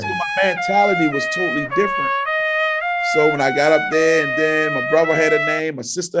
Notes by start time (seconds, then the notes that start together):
0.02 G#5
0.56 F5
1.12 D#5
1.70 C#5
2.25 D#5
2.81 F5
3.37 F#5
3.91 D#5
5.03 E5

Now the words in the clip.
So my mentality was totally different. So when I got up there, and then my brother had a name, my sister